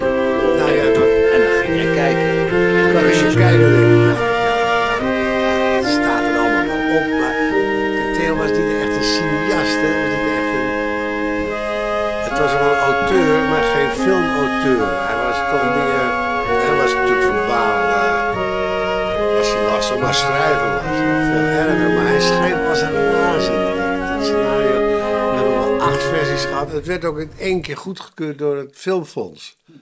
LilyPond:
<<
  \new Staff \with { instrumentName = "clarinet" } { \time 4/4 \tempo 4 = 72 c''1 | ais'4 f''4 dis''4 f''4 | g''8 gis''8 ais''4 gis''2~ | gis''4.~ gis''16 dis''4 f''4 g''16~ |
g''8. gis''4 f''2 fis''16~ | fis''4 f''4 dis''2 | f''4 fis''4 gis''4 fis''8 f''8 | dis''8 f''16 fis''16 dis''4.~ dis''16 cis''4~ cis''16 | }
  \new Staff \with { instrumentName = "viola" } { \time 4/4 g'4 a'4 ais'4 a'4 | f'4 d''4 c''4 ais'4~ | ais'2 c''2~ | c''2~ c''8. cis''4~ cis''16~ |
cis''8. dis''4 cis''2~ cis''16~ | cis''2. c''4 | cis''4 c''8 ais'8 gis'4 ais'4~ | ais'4 gis'2. | }
  \new Staff \with { instrumentName = "cello" } { \time 4/4 e'4. f'8 g'4 f'8 dis'8 | d'4 ais'4 g'4 f'4 | dis'1~ | dis'4.~ dis'16 gis'2 ais'16~ |
ais'8. gis'2. fis'16~ | fis'8. gis'4~ gis'16 ais'4 gis'4~ | gis'4 dis'4. c'8 cis'4~ | cis'2 c'4 f'4 | }
  \new Staff \with { instrumentName = "tuba" } { \time 4/4 c'8 b8 a4 e4 f4 | ais,4 ais4 c'4 d'4 | dis'4 g4 gis2~ | gis2~ gis8. cis'4 c'16~ |
c'16 ais8 c'4 cis'4 b4 ais16~ | ais8. gis4~ gis16 fis4 gis4 | cis4 dis4 f4 ais8 gis8 | fis4 gis2 cis4 | }
>>